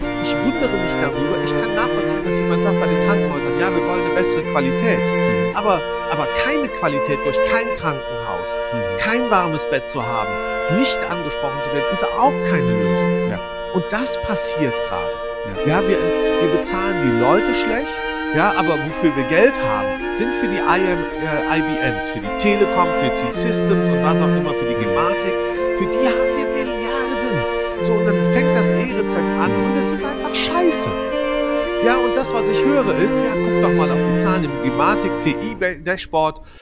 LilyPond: <<
  \new Staff \with { instrumentName = "violin" } { \time 4/4 \tempo 4 = 54 f''4 d''4 c''4 ais'4 | c''4 d''4 c''4 d''4~ | d''4 f''4 d''4 c''4 | d''2 dis''4 f''4 |
g''4 gis''2 g''4 | f''4 dis''4 d''4 c''4 | d''4 c''4 ais'4 dis''4 | d''4 c''2 ais'4 | }
  \new Staff \with { instrumentName = "violin" } { \time 4/4 ais'2 a'4 f'4 | a'4 ais'4 c''4 ais'4~ | ais'4 c''4 ais'4 a'4 | ais'2 a'4 ais'4~ |
ais'4 c''4 ais'2 | c''4 a'4 ais'4 c''4 | ais'4 a'4 g'4. c''8~ | c''8 ais'4. a'4 f'4 | }
  \new Staff \with { instrumentName = "viola" } { \time 4/4 d'8 dis'8 f'4. dis'8 d'4 | f'1~ | f'1~ | f'2 dis'4 f'4 |
dis'2 f'4 dis'4 | c'4 f'2.~ | f'4. dis'8 d'4 c'4 | d'8 f'8 g'8 c'8 f'8 dis'8 d'4 | }
  \new Staff \with { instrumentName = "cello" } { \time 4/4 ais,8 c8 d8 dis8 f4 ais,4 | f4 ais4 a4 ais4~ | ais4 a4 ais4 f4 | ais2 c'4 d'4 |
dis'4 c'4 d'4 dis'4 | a4 f4 ais4 a4 | ais4 f4 g4 a4 | ais4 dis4 f4 ais,4 | }
>>